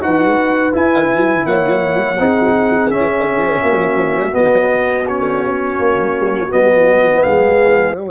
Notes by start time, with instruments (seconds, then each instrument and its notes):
0.00 tuba D#4, trombone F#4, horn B4, trumpet F#5
0.72 trombone E4, tuba E4, trumpet G#5
1.45 tuba A#3, horn C#5, trumpet F#5
2.19 tuba C4, trombone D#4, horn G#4
2.90 tuba C#4, trombone C#4, trumpet E5
3.61 tuba A#3, horn F#4
4.31 trombone B3, tuba B3, trumpet D#5
5.08 trombone C#4, trumpet C#5
5.78 tuba A#3
6.49 trombone B3, tuba B3, trumpet D#5
7.22 tuba G#3, horn G#4, trumpet F5